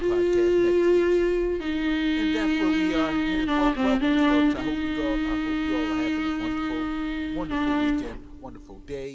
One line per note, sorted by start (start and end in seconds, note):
0.00 1.60 F4
1.60 3.47 D#4
3.47 3.74 D4
3.75 4.00 C4
4.00 4.54 D4
4.58 7.49 D#4
7.49 8.03 D4